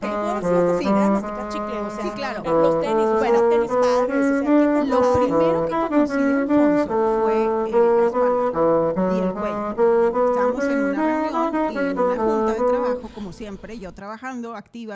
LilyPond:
\new Staff \with { instrumentName = "bassoon" } { \time 4/4 \tempo 4 = 148 gis4 f4 g4 gis4~ | gis2 e4 a4 | ais4 b4 cis'4 d'4 | b4 e4 e'8 d'8 cis'4 |
d'4 a2 ais4 | b4 e4 fis4 gis4 | ais4 b4 cis'4 dis'4 | e'8 dis'8 cis'8 b8 a4 b4 | }